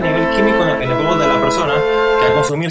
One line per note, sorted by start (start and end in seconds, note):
0.00 0.84 A3
0.00 0.83 C4
0.00 0.83 E4
0.00 0.83 A4
0.83 1.66 G#3
0.83 1.65 E4
0.83 1.68 B4
0.83 1.66 E5
1.65 2.49 A3
1.65 2.48 A4
1.65 2.49 C5
1.65 2.49 F5